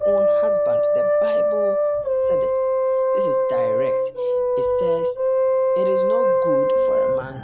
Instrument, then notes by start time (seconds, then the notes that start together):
horn
0.00 D5
2.04 C5
4.15 B4
5.15 C5